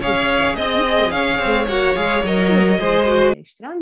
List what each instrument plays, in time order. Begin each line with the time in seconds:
0.00 cello C#4, viola G#4, violin C#5 F5
0.55 cello C4, violin D#5
1.10 cello C#4, violin C#5 F5
1.39 cello C4
1.67 cello A#3, viola F#4, violin F#5
1.95 cello G#3, viola G#4, violin F5
2.23 cello F#3, viola A#4, violin D#5
2.79 cello G#3, viola G#4, violin C5
3.07 viola F#4